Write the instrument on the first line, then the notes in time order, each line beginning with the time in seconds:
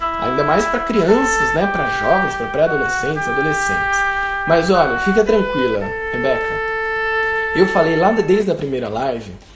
oboe
0.00 E4
1.06 A4
1.60 G4
2.64 F#4
3.14 G4
4.72 F#4
5.25 B4
5.80 A4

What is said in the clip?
ainda mais para crianças, né, para jovens, para pré-adolescentes, adolescentes. Mas olha, fica tranquila, Rebeca. Eu falei lá desde a primeira live